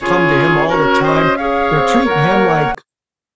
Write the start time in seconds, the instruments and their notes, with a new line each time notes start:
0.00 bassoon C#3, clarinet F4, oboe G#4, flute C#5
0.67 bassoon C#4, clarinet F#4, oboe A#4
1.03 oboe C5, flute D#5
1.36 clarinet G#4, oboe C#5, flute F5
1.74 bassoon C4
2.05 bassoon A#3, clarinet A#4, flute F#5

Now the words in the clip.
come to him all the time. They're treating him like,